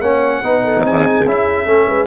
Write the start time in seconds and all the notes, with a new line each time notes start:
0.00 A#3 C#4 C#5 F#5
0.41 B3 D#4 B4
0.63 A4
0.82 C4 G#4 G#5
1.25 C#4 E4 E5
1.65 A3 C#4 A4
1.86 G#3 B4